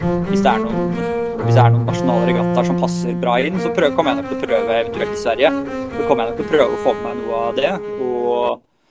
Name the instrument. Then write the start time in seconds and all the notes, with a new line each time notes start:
double bass
0.00 F3
0.25 G3
0.48 A3
0.70 F3
0.93 A#3
1.41 A#2
1.88 F3
3.55 A#3
3.76 C4
4.02 C#4
4.22 C4
4.46 A#3
4.95 G#3
5.42 C#4
5.66 C4
5.91 A#3
6.39 G#3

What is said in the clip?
hvis det er noen hvis det er noen nasjonale regattaer som passer bra inn, så prøv, kommer jeg nok til å prøve eventuelt i Sverige. Så kommer jeg nok til å prøve å få med meg noe av det. Og,